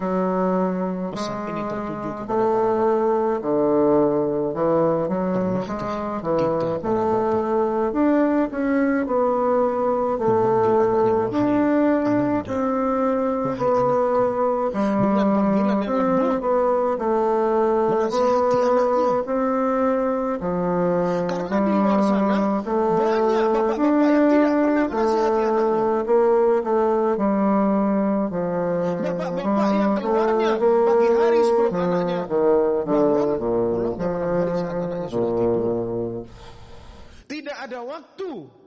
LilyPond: \new Staff \with { instrumentName = "bassoon" } { \time 4/4 \tempo 4 = 53 fis4 gis4 a4 d4 | e8 fis8 gis8 e8 a4 d'8 cis'8 | b4 a4 d'4 c'4 | b4 g4 c'8 b8 a4 |
b4 c'4 f4 g4 | a4 d'4 a4 ais8 a8 | g4 f4 g8 a8 ais4 | f8 dis8 d8 ais,8 f4 ais,4 | }